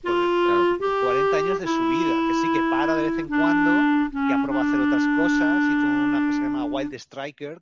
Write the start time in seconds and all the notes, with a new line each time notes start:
0.03 F4
0.79 G4
1.63 E4
3.28 D4
4.10 C#4
4.47 D4